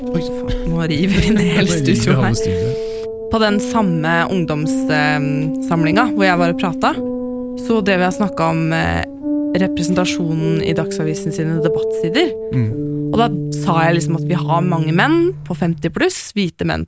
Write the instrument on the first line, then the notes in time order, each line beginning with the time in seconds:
tuba
0.00 B3
1.15 G#3
2.33 A3
3.47 B3
4.61 C4
5.75 D4
6.35 C4
6.94 B3
8.07 C#4
9.20 D4
10.38 G3
11.53 A3
12.70 D3